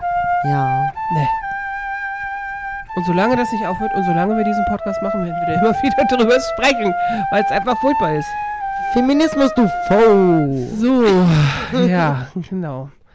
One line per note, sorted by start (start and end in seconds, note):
0.00 0.43 F5
0.43 0.91 G5
0.94 1.41 A5
1.41 2.85 G5
2.87 3.79 A5
3.79 4.27 G5
4.28 4.76 F5
4.78 5.26 E5
5.26 5.73 F5
5.73 6.19 G5
6.19 6.67 E5
6.70 7.16 F5
7.16 7.64 G5
7.67 8.13 A5
8.13 8.60 G#5
8.60 9.08 G5
9.10 9.55 D#5
9.55 10.51 F5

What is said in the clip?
Ja. Nee. Und solange das nicht aufhört und solange wir diesen Podcast machen, werden wir da immer wieder drüber sprechen, weil es einfach furchtbar ist. Feminismus, du Faux. So, ja, genau.